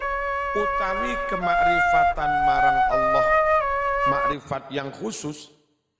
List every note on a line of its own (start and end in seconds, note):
0.00 1.41 C#5
1.41 2.13 F5
2.19 2.90 F#5
2.90 3.60 D#5
3.60 4.33 C#5